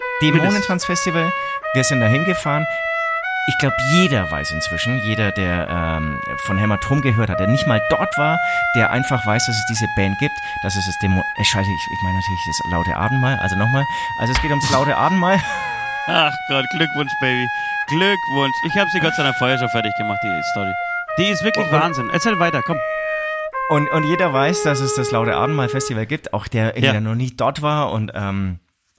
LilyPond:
\new Staff \with { instrumentName = "trumpet" } { \time 4/4 \tempo 4 = 74 b'4 cis''4 dis''4 e''4 | fis''8 e''8 dis''2 cis''4~ | cis''4 dis''4 f''4 fis''4 | gis''2 ais''2 |
gis''4 ais''2 gis''4 | fis''4 gis''4 ais''4 gis''8 fis''8 | f''2 dis''4 cis''4 | dis''4 c''4 gis'2 | }